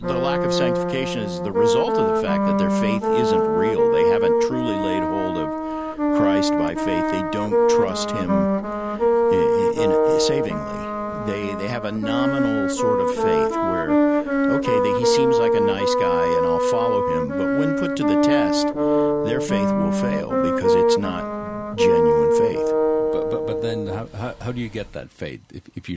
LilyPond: \new Staff \with { instrumentName = "bassoon" } { \time 4/4 \tempo 4 = 80 f2 ais8 a8 g4 | a4 ais4 dis'2 | d'4 dis'4 ais8 gis8 g8 gis8 | ais4 dis4 gis2 |
cis'4 b8 a8 e'8 d'8 cis'8 b8 | ais4 b2 cis'4 | d'4 d4 g4 c'8 ais8 | gis4 ais4 dis2 | }